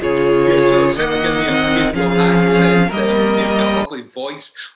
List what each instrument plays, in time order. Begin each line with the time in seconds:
0.00 cello C#3, viola F4, violin G#4 C#5
0.95 cello D#3, viola A#3, violin D#5 F#5
1.46 viola C4
1.93 cello F3, viola C#4, violin G#4 F5
2.88 cello G3, viola A#3, violin A#4 D#5